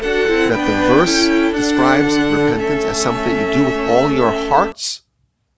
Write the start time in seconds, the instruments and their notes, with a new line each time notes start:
0.00 cello D4, viola F#4, violin A4 F#5
0.28 cello C4, viola E4
0.51 cello B3, viola D4, violin B4 G5
1.04 cello C#4, viola E4, violin A4
1.51 cello D4, viola D4, violin F#5
2.04 cello D3
2.55 cello A3, viola C#4, violin E5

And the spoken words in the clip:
that the verse describes repentance as something that you do with all your hearts